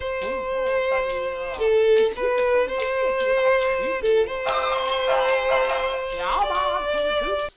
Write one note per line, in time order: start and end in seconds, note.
0.00 1.58 C5
1.58 2.12 A4
2.16 2.68 B4
2.68 4.01 C5
4.01 4.27 A4
4.27 6.41 C5
6.42 7.49 D5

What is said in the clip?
功夫的呢，可惜个都一眼就那垂头了，将马捆成。